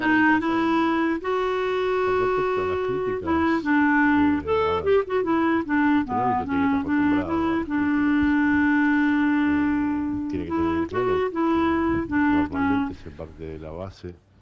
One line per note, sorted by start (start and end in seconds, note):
0.00 0.40 D#4
0.40 1.20 E4
1.21 3.22 F#4
3.22 3.62 E4
3.62 4.42 D4
4.43 4.83 A4
4.83 5.03 G4
5.06 5.23 F#4
5.23 5.63 E4
5.65 6.04 D4
6.04 6.44 B3
6.44 6.84 C#4
6.84 7.24 D4
7.25 7.65 E4
7.66 10.46 D4
10.46 10.87 E4
10.90 11.31 F#4
11.31 12.07 E4
12.07 12.47 D4
12.50 12.90 C#4